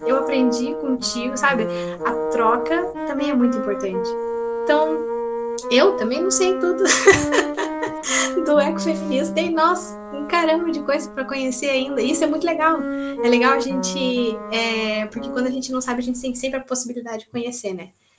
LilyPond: \new Staff \with { instrumentName = "bassoon" } { \time 4/4 \tempo 4 = 123 dis2 gis4 f4 | dis2 dis'8 d'8 c'4 | ais2.~ ais8 b8~ | b8 c'2 d'4 dis'8~ |
dis'8 c'4 g2 gis8~ | gis1 | cis2 cis'4 ais4 | fis4 gis2 cis4 | }